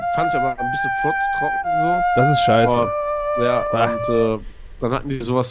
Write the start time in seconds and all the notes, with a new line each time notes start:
0.00 F5
0.57 G5
1.63 F5
2.71 D5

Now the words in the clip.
fand ich aber ein bisschen furztrocken so. Das ist scheiße. Oh, ja, bah. und äh, dann hatten die sowas